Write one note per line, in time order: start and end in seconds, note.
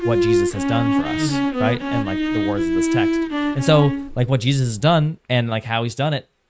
0.00 0.50 F4
0.55 1.04 C#4
1.04 1.29 D#4
1.29 1.52 C#4
1.52 1.77 B3
1.80 2.05 C#4
2.05 2.55 D#4
2.56 3.30 E4
3.30 3.55 D4
3.57 4.07 C#4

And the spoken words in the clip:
what Jesus has done for us, mm-hmm. right? And like the words of this text. And so like what Jesus has done and like how he's done it